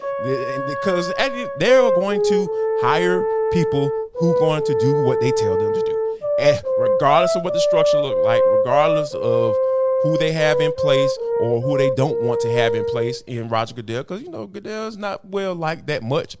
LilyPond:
\new Staff \with { instrumentName = "horn" } { \time 4/4 \tempo 4 = 145 cis''1 | c''4 gis'4 a'2~ | a'2 b'4 a'4~ | a'2. d''4 |
c''4 e''4 d''4. c''8~ | c''4 d''4 c''2~ | c''4 b'4 c''4 ais'4 | c''4 ais'2. | }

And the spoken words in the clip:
because they're going to hire people who are going to do what they tell them to do. And regardless of what the structure look like, regardless of who they have in place or who they don't want to have in place in Roger Goodell, because you know Goodell's not well liked that much.